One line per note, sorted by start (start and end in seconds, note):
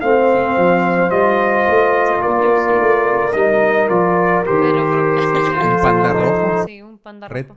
0.00 0.56 A3
0.00 1.09 C4
0.00 2.20 C5
0.00 1.10 F5
0.56 1.10 F3
1.09 1.65 G3
1.09 3.32 F4
1.09 2.21 D#5
1.67 2.22 A3
2.20 2.79 A#3
2.20 5.54 A#4
2.20 3.32 D5
2.79 3.34 A3
3.32 3.89 G3
3.32 3.88 D#4
3.32 3.88 D#5
3.88 4.44 F3
3.88 4.44 F4
3.88 4.44 D5
4.45 5.59 D#3
4.45 5.54 G4
4.45 6.67 C5
5.54 6.67 F3
5.54 6.10 F4
5.54 6.67 A4
6.12 6.67 D#4